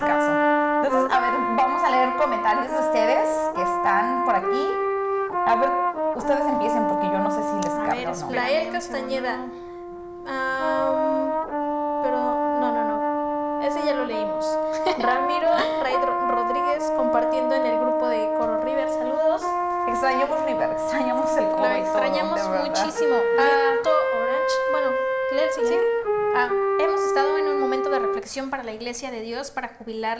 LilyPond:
\new Staff \with { instrumentName = "trombone" } { \time 4/4 \tempo 4 = 68 d'4 c'16 f'4.~ f'16 dis'4 | f'4 g'4 f'8. dis'16 d'4~ | d'4 f'2. | dis'4 d'2. |
dis'4 f'8 dis'8 f'4 dis'4~ | dis'2 f'4 dis'4~ | dis'2 ais'4 c''4~ | c''4 ais'8 gis'8 g'2 | }